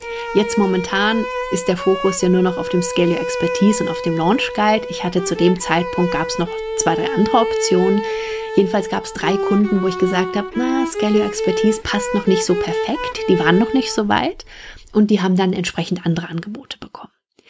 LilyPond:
\new Staff \with { instrumentName = "violin" } { \time 4/4 \tempo 4 = 137 ais'2 b'2 | cis''4 b'2.~ | b'2.~ b'8. g'16~ | g'16 a'8 b'2 a'4~ a'16~ |
a'1~ | a'4 g'4 fis'2 | e'4 gis'4 a'4 b'4 | a'8 gis'8 a'8 b'8 a'2 | }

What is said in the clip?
Jetzt momentan ist der Fokus ja nur noch auf dem Scale Your Expertise und auf dem Launch Guide. Ich hatte zu dem Zeitpunkt gab es noch zwei, drei andere Optionen. Jedenfalls gab es drei Kunden, wo ich gesagt habe, na, Scale Your Expertise passt noch nicht so perfekt. Die waren noch nicht so weit und die haben dann entsprechend andere Angebote bekommen.